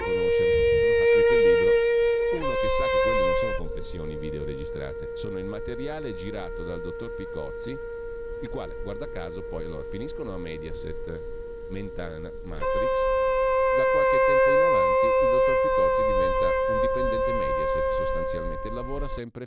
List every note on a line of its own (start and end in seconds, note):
0.00 2.40 A#4
2.41 3.59 C5
3.59 12.59 A#4
12.61 19.18 C5